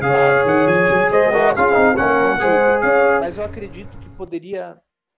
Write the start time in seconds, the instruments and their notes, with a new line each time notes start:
0.00 tuba C#3, trombone G#4, trumpet F5
0.06 horn C#5
0.44 tuba D#3, trumpet F#5
0.66 tuba F3, trumpet G#5
0.90 tuba F#3
1.11 tuba G#3, horn C5, trumpet D#5
1.32 trombone F#4, horn A#4
1.53 tuba C#4, trombone F4, horn G#4, trumpet F5
1.72 tuba C4, trombone D#4
1.96 tuba A#3, trombone C#4, horn A#4, trumpet F#5
2.39 tuba G#3, trombone G#4, horn C5
2.81 tuba C#4, horn C#5, trumpet F5